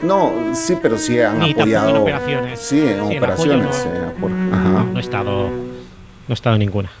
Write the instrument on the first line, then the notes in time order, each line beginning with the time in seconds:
cello
0.00 E4
0.81 D#4
1.64 C#4
2.08 B3
2.48 A#3
3.29 B3
4.17 F#3
4.98 B2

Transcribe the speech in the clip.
No, sí, pero sí han Ni apoyado. en operaciones. Sí, en Sí, en apoyo operaciones. no. eh, apor- Ajá. No, no he estado, no he estado en ninguna.